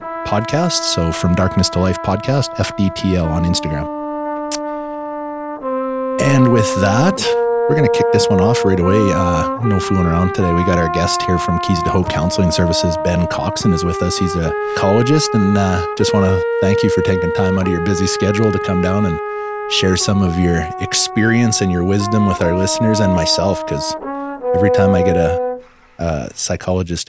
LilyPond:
\new Staff \with { instrumentName = "trombone" } { \time 4/4 \tempo 4 = 75 e'1 | d'2. c'4~ | c'4 ais2 c'4 | g'4 f'2 dis'4~ |
dis'4 g'4 gis'2 | ais'2 gis'2~ | gis'4 fis'2~ fis'8 f'8 | dis'2 cis'8 b4. | }